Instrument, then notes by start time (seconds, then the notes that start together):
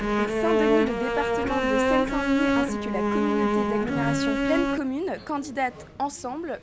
cello
0.00 G#3
0.28 A3
0.87 A#3
1.47 C4
2.08 C#4
2.68 G#3
3.88 C#4